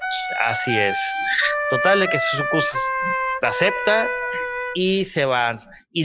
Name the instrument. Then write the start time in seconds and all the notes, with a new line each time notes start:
trumpet
0.00 F#5
0.68 G5
1.41 D5
2.05 E5
2.37 D5
2.73 C5
3.43 B4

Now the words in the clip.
Así es. Total de que Suzuku acepta y se van y